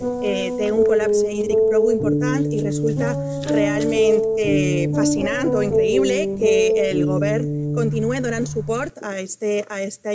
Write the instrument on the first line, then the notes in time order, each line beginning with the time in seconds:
tuba
0.00 B3
0.75 A3
0.99 G#3
1.49 A3
2.00 D3
2.96 C#4
3.46 D4
3.94 A3
4.44 D3
4.93 D4
5.19 C#4
5.43 B3
5.70 A3
5.90 G3
6.41 A3
6.90 D3